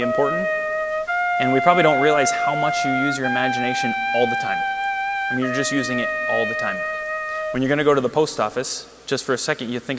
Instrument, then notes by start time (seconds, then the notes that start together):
trumpet
0.00 D#5
1.07 F5
3.22 G5
5.40 D#5